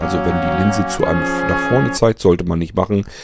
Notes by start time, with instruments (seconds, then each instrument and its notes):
0.00 bassoon F#3, clarinet A#3, oboe C#4, flute F#4
0.99 bassoon F3, clarinet C#4, oboe G#4, flute C#5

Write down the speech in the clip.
Also wenn die Linse zu einem nach vorne zeigt, sollte man nicht machen.